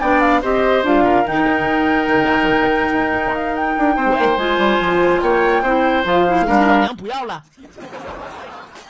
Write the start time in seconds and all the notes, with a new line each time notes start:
0.00 B3 D4 D5 G5
0.20 F5
0.41 C4 G4 C5 D#5
0.83 D4 F4 F5
1.03 A#4
1.24 D#4 G5
2.07 D#3
2.91 D#4
3.34 F5
3.55 G5
3.78 D4
3.96 C4 C5
4.18 A#3
4.36 G#3 F4 G#5
4.57 G3
4.80 F3
5.21 A#3 C#5 G5
5.62 C4 E4 C5
6.04 F3 F4 F5
6.27 E4
6.46 G3 D4 A#4